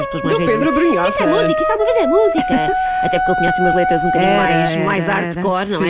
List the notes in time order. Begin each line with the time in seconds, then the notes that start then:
0.00 C#5
1.18 D#5
1.78 E5
2.34 F#5